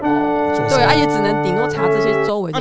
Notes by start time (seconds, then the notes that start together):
0.00 D4 A4 F#5
0.59 D3
1.74 A3 C#4 E5
2.03 G4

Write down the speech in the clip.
哦做，对，生意而且只能顶多查这些周围那。